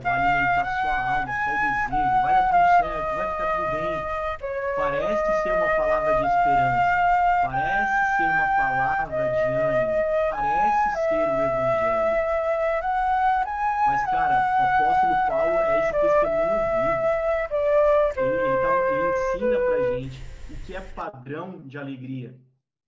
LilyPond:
\new Staff \with { instrumentName = "flute" } { \time 4/4 \tempo 4 = 96 f''4 fis''4 gis''4 fis''4 | f''8 dis''2~ dis''8 cis''4 | dis''2 f''2 | g''2~ g''8 dis''4.~ |
dis''8 gis''4 e''2~ e''8~ | e''8 fis''4 gis''4 fis''4.~ | fis''8 e''4 d''8 e''2 | d''4 c''2 b'4 | }